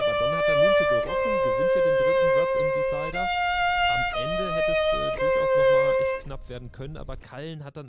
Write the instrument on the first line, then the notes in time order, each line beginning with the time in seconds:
violin
0.00 D5
1.07 C5
3.13 F5
4.12 D#5
5.17 C5